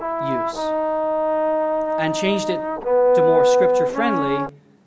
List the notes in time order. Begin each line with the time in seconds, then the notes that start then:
0.00 E4
0.55 D#4
2.82 B3
3.92 C#4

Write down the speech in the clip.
use, and changed it to more scripture friendly,